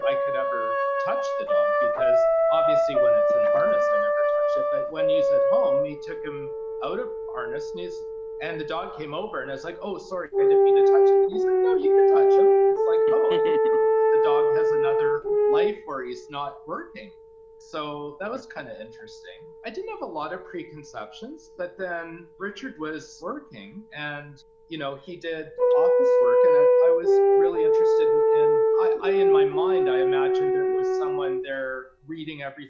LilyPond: \new Staff \with { instrumentName = "horn" } { \time 4/4 \tempo 4 = 61 cis''4. d''8 e''4 d''4~ | d''4 cis''4 a'2~ | a'2~ a'8 g'4 fis'8 | g'4 a'2~ a'8 gis'8 |
a'1~ | a'1~ | a'2 b'4. g'8 | a'4. g'8 fis'2 | }